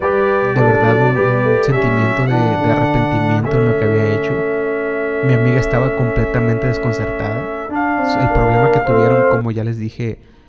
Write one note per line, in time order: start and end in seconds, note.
0.00 0.85 G3
0.00 0.57 G4
0.00 0.55 B4
0.00 1.71 D5
0.55 1.14 D4
0.55 1.13 A4
0.87 1.15 F#3
1.14 1.43 G3
1.14 1.71 G4
1.14 1.71 B4
1.43 1.72 A3
1.71 2.00 G3
1.71 2.28 C#4
1.71 8.28 A4
1.71 2.26 E5
2.01 2.28 F#3
2.26 2.57 E3
2.26 3.43 D4
2.26 3.41 F#5
2.58 3.44 D3
3.45 7.68 A3
3.45 7.69 C#4
3.45 7.73 E5
7.68 7.97 D4
7.68 8.84 D4
7.68 9.41 F5
7.97 8.25 C4
8.30 8.87 A#3
8.30 8.84 A#4
8.84 9.41 A3
8.84 9.41 C4
8.84 9.41 C5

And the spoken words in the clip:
de verdad un, sentimiento de, arrepentimiento en lo que había hecho. Mi amiga estaba completamente desconcertada. El problema que tuvieron, como ya les dije,